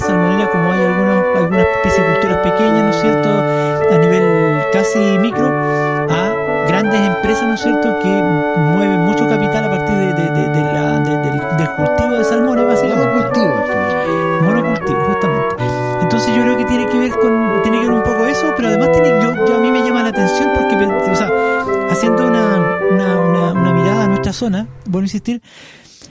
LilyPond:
<<
  \new Staff \with { instrumentName = "trumpet" } { \time 4/4 \tempo 4 = 79 d''2 e''4 fis''4~ | fis''4 e''2 d''4 | e''4 g''4 fis''2~ | fis''1~ |
fis''8 e''4 d''4 cis''8 d''16 e''16 cis''8~ | cis''8 b'2 cis''4 d''8~ | d''8 e''4 fis''4 g''4 e''8 | f''8 e''8 d''2 c''4 | }
  \new Staff \with { instrumentName = "horn" } { \time 4/4 a'4 b'4 cis''4 d''4~ | d''4. b'8 cis''4 a'4~ | a'1~ | a'2.~ a'8 d''8~ |
d''4 cis''4 b'4. ais'8~ | ais'8 fis'4. gis'8 a'4.~ | a'8 b'4 a'4 g'4. | c''2 b'4 g'4 | }
  \new Staff \with { instrumentName = "trombone" } { \time 4/4 fis'2 a'2~ | a'2~ a'8 g'8 fis'4 | e'8 d'8 e'8 cis'8 d'2~ | d'2. e'8 d'8 |
cis'8 b8 cis'8 d'8 fis'8 g'8 cis'8 fis'8 | e'8 d'2 e'4 fis'8~ | fis'8 b4 c'4 d'4. | c'4 a'4 g'8 f'8 e'4 | }
  \new Staff \with { instrumentName = "tuba" } { \time 4/4 d'8 cis'8 b4 a8 g8 fis8 e8 | d4 a2 d4 | cis'8 b8 cis'8 a8 d'2 | d2 d'4 cis'8 b8 |
a8 gis8 ais8 b4 e4 fis8~ | fis8 b,4 b4 a8 g8 fis8~ | fis8 e4 a4 b8 c'8 b8 | a8 g8 f4 g4 c4 | }
>>